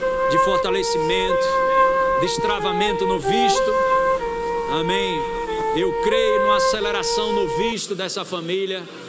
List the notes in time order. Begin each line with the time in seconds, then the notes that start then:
0.00 C5
0.65 A#4
1.28 C5
2.24 A#4
2.57 G#4
2.87 A#4
3.22 G4
3.54 C5
4.18 A#4
5.45 A4
5.78 A#4
6.10 C5
6.79 A#4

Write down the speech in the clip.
de fortalecimento, destravamento no visto. Amém. Eu creio numa aceleração no visto dessa família.